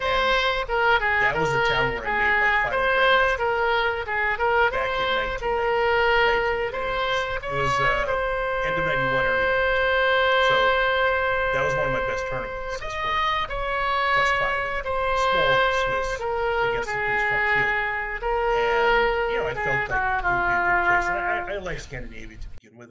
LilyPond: \new Staff \with { instrumentName = "oboe" } { \time 4/4 \tempo 4 = 89 c''4 ais'8 gis'8 ais'4 gis'4 | c''4 ais'4 gis'8 ais'8 c''4 | ais'2 c''4 cis''4 | c''1~ |
c''2. dis''4 | cis''2 c''2 | ais'4 gis'2 ais'4~ | ais'4 gis'8 fis'8 f'2 | }